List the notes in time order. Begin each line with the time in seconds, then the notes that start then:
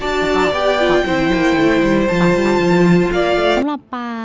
0.00 D4 F#4 D5 A5
0.51 B3 G4 G5
0.79 F4
1.05 C4 E4 C5
1.33 A#3
1.56 A3
1.81 G3
2.07 F3 F4 A5
2.34 G3
2.58 F3
3.11 A#3 D5 F5
3.36 A3